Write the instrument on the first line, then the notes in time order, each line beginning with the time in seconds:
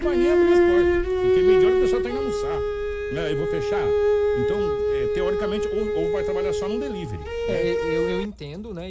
viola
0.02 F4
1.03 F#4
2.08 G#4
7.25 A#4